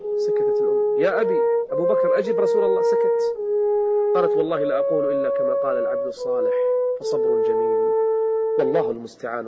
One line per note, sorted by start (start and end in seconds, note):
0.00 1.10 G#4
1.10 1.66 A#4
1.68 2.23 C5
2.23 3.35 A#4
3.35 4.47 G#4
4.48 6.16 C#5
6.17 7.01 B4
7.01 8.96 A4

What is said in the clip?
سكتت الأم. يا أبي أبو بكر أجب رسول الله؟ سكت. قالت والله لا أقول إلا كما قال العبد الصالح فصبر جميل والله المستعان